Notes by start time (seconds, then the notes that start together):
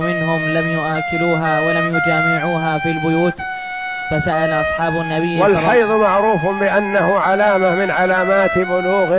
0.00 D#5
0.94 F5
1.43 D#5
1.92 F5
2.39 G5
3.38 F#5
4.31 D#5
4.81 G#5
7.21 F#5
8.16 E5
8.62 F#5